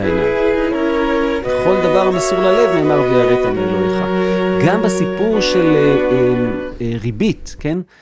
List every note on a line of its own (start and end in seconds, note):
0.00 0.53 E4
0.00 1.42 E4
0.00 0.72 G#4
0.00 0.71 B4
0.54 0.72 D#4
0.71 1.42 C#4
0.71 1.43 A#4
0.71 1.41 C#5
1.42 2.13 B3
1.42 5.30 F#4
1.42 2.10 B4
1.42 2.11 D#5
2.10 2.82 A#3
2.10 2.81 C#5
2.10 2.81 E5
2.81 3.53 B3
2.81 3.54 B4
2.81 3.51 D#5
3.55 5.30 F#3
3.55 5.30 A#4
3.55 5.32 C#5
5.30 6.71 B3
5.30 6.74 D4
5.30 6.71 F#4
5.30 6.74 B4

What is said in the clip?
העיניים. בכל דבר המסור ללב נאמר ויראת מאלוהיך. גם בסיפור של אה, אה, אה, ריבית, כן?